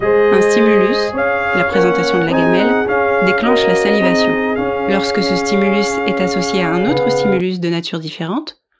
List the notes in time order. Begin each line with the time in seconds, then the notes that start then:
0.00 G#3 G#4 C5 D#5
1.12 C#4 C#5 F5
1.69 A#3 C#4 F#5
2.28 C4 D#4 G#4 G#5
2.58 F#5
2.86 C#4 F5
3.42 A#3 F#4 D#5
3.99 C4 D#4 G#4
4.55 C#4 F5
6.85 C#3 B3